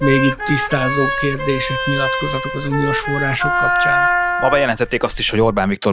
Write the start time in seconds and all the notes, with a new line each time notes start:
0.00 C5
0.38 G#4
0.69 C#5
1.38 C5
2.71 A4
3.02 G#4
3.39 F4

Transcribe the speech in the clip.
még itt tisztázó kérdések, nyilatkozatok az uniós források kapcsán. Ma bejelentették azt is, hogy Orbán Viktor